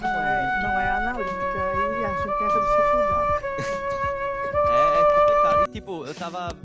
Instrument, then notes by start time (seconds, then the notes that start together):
flute
0.01 F#5
1.16 C#5
2.26 D5
3.41 C#5
4.52 D5